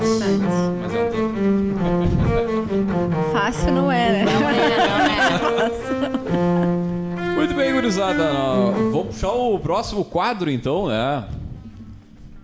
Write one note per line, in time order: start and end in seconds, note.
0.00 0.20 A3
0.20 0.43 G3
0.44 0.89 F3
0.90 1.12 A#3
1.13 1.34 A3
1.34 1.78 G3
1.79 2.23 F3
2.25 2.46 A#3
2.46 2.67 A3
2.67 2.90 G3
2.91 3.12 F3
3.12 3.57 D#3
3.58 4.02 F3
4.02 4.24 G3
4.27 4.47 A3
4.47 4.92 A#3
4.92 5.14 D4
5.15 5.36 C4
5.36 5.81 A#3
5.82 6.27 C4
6.29 7.16 F3
7.16 7.60 F4
7.60 8.05 E4
8.06 8.49 D4
8.49 8.72 G3
8.75 8.98 A3